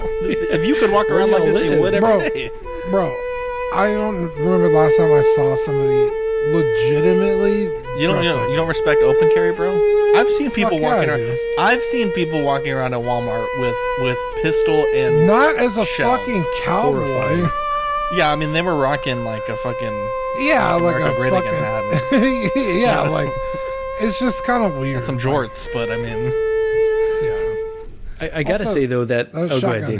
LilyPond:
\new Staff \with { instrumentName = "viola" } { \time 4/4 \tempo 4 = 69 a'2. b'4~ | b'4 a'4. gis'8 a'4~ | a'4 b'4 a'4 gis'4 | ais'2. b'4~ |
b'8 a'4. b'4. c''8 | d''4 c''2.~ | c''1~ | c''4. ais'8 a'2 | }